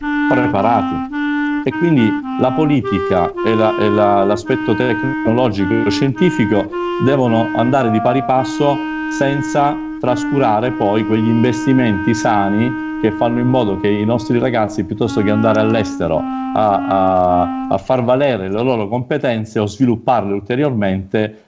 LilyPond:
\new Staff \with { instrumentName = "clarinet" } { \time 4/4 \tempo 4 = 108 d'4 c'4 d'4 dis'8 d'8 | c'4 g'4 f'2 | dis'2 d'4 dis'4 | f'4 dis'4 ais4 dis'4~ |
dis'2 d'4 dis'4~ | dis'1~ | dis'2. cis'4~ | cis'4 c'4 cis'4 c'4 | }